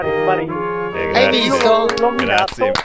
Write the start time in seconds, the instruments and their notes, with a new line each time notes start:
0.00 tuba D#3, trombone A#3, horn G4, trumpet D#5
0.46 tuba F3, trombone F4, horn G#4, trumpet C#5
0.92 tuba G3, trombone D#4, horn A#4
1.38 tuba G#3, horn G#4, trumpet C5
1.85 tuba A#3, trombone C#4, trumpet C#5
2.09 horn G4